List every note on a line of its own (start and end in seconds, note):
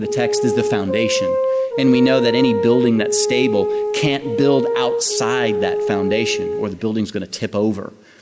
0.00 0.85 G#4
0.87 1.71 C5
1.71 2.93 A#4
2.93 4.20 G#4
4.21 5.06 A#4
5.06 6.75 G#4